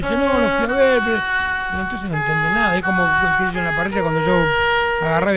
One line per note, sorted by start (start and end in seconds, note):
0.02 0.67 C#4
0.67 2.08 F#4
2.12 2.81 G#4
2.81 3.52 F#4
3.53 3.88 G#4
3.91 5.27 A#4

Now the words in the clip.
dice, no, lo fui a ver, pero entonces no entiende nada. Es como, qué sé yo, en la parrilla cuando yo agarraba